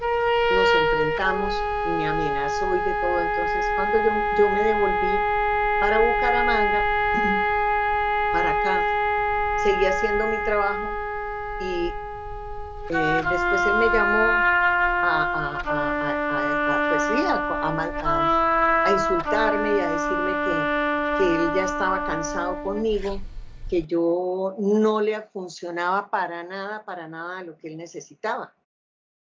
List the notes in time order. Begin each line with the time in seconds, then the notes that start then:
0.00 A#4
1.22 G#4
12.92 F#4
13.23 F4
15.64 D4
18.03 E4
19.24 D4